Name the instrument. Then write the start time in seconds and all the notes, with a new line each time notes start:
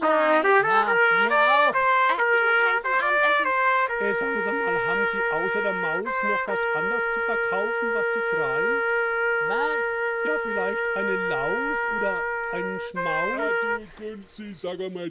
trumpet
0.02 D#4
0.43 G4
0.62 A4
0.86 A#4
1.29 D5
1.73 C5
2.18 A#4
2.84 C5
3.01 D5
3.44 C5
3.88 A#4
6.05 C5
6.49 A#4
12.95 C5
13.38 A#4